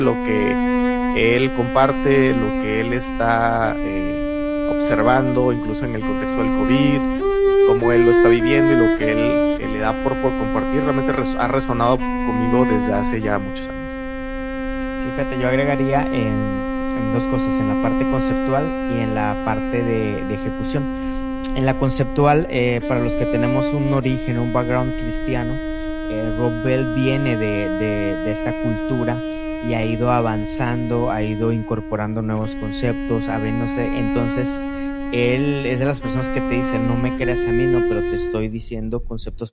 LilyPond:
\new Staff \with { instrumentName = "viola" } { \time 4/4 \tempo 4 = 50 b4 c'2 d'4~ | d'4 c'4 g'8 f'8 e'8 d'8 | c'2 b4 c'4~ | c'1~ |
c'2. d'4 | dis'1~ | dis'2. cis'4~ | cis'2 c'4 f'4 | }